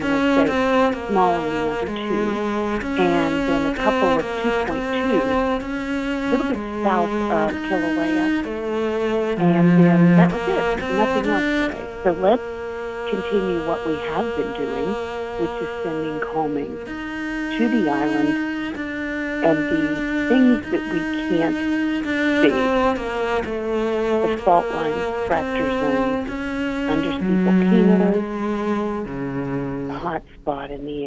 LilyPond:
\new Staff \with { instrumentName = "cello" } { \time 4/4 \tempo 4 = 64 cis'8 c'8 ais4 gis4 cis'4 | c'8 ais8 c'4 cis'4 gis4 | dis'4 a4 f4 ais8 c'8 | d'8 ais2.~ ais8~ |
ais2 dis'2 | d'2 dis'4. d'8 | c'8 ais8 a4 ais4 c'4 | cis'4 fis4 gis4 cis4 | }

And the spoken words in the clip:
when I say small, I mean under two, and then a couple of 2.2s, a little bit south of Kilauea, and then that was it. Nothing else today. So let's continue what we have been doing, which is sending calming to the island and the things that we can't see the fault lines, fracture zones, undersea volcanoes, the hot spot in the